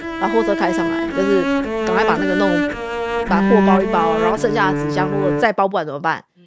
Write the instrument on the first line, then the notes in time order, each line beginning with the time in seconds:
cello
0.00 E4
1.11 C#4
1.64 A3
2.16 D4
2.72 A#3
3.28 G3
3.80 A3
4.35 D3